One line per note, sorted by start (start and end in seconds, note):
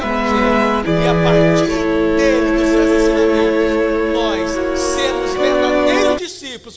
0.00 0.84 G#3
0.00 0.84 B3
0.00 0.84 B4
0.00 0.82 E5
0.84 1.66 E3
0.84 5.36 E4
0.84 1.67 G#4
0.84 1.68 D5
1.66 4.53 A3
1.66 4.53 A4
1.66 5.35 C#5
4.53 5.36 A#3
4.53 6.17 F#4
5.35 6.18 B3
5.35 6.19 D4
5.35 6.17 D5